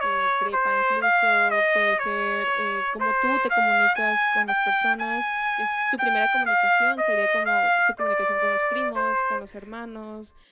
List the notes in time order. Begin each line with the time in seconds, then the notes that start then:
0.00 C#5
0.52 C5
1.01 F5
1.50 D#5
1.99 C#5
3.00 C5
3.49 F5
3.95 G#5
4.47 G5
4.98 G#5
5.98 G5
6.45 F5
6.97 D#5
7.45 F5
7.98 D5
8.94 C5